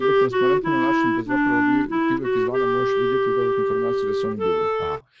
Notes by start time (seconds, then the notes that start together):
0.00 G4
0.30 F#4
0.61 E4
1.25 D4
1.88 E4
2.20 F#4
2.50 G4
4.37 A4